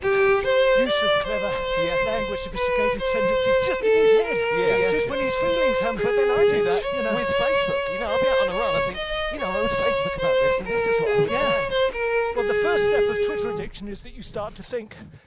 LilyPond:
\new Staff \with { instrumentName = "violin" } { \time 4/4 \tempo 4 = 141 g'4 c''4 d''4 c''4~ | c''2 b'4 c''4~ | c''4 a'4 ais'2 | c''2 gis'2 |
cis''2. c''4 | cis''4 dis''4 cis''2 | c''4 ais'4 gis'8 cis''4 c''8 | ais'4 gis'2. | }